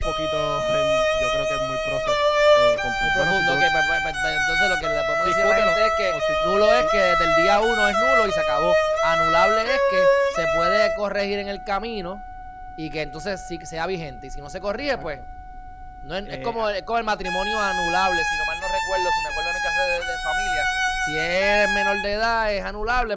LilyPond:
\new Staff \with { instrumentName = "violin" } { \time 4/4 \tempo 4 = 87 dis''2. d''4 | g''2 fis''4 e''4~ | e''4 dis''4 e''4 fis''8 e''8 | dis''4 e''4 cis''4 e''4 |
fis''1~ | fis''1~ | fis''4 gis''2 a''4 | gis''4 fis''2 gis''4 | }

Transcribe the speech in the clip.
poquito, em, yo creo que es muy proceso. Eh, muy profundo. Pues, pues, pues, entonces lo que le podemos decir a la gente es que nulo es que desde el día uno es nulo y se acabó. Anulable es que se puede corregir en el camino y que entonces sí sea vigente. Y si no se corrige, pues no es, eh, como, es, como, el matrimonio anulable, si no mal no recuerdo, si me acuerdo de mi casa de, familia, si eres menor de edad es anulable,